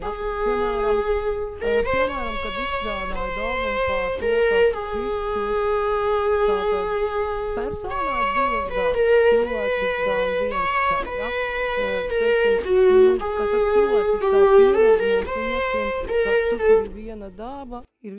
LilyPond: \new Staff \with { instrumentName = "viola" } { \time 4/4 \tempo 4 = 114 gis'2. ais'8 c''8 | cis''2 c''2 | ais'4 gis'2.~ | gis'2. cis''4~ |
cis''8 b'8 ais'4 b'2 | cis''4 b'2 ais'4 | fis'4 gis'2 g'4 | a'8 ais'8 c''4. ais'4 a'8 | }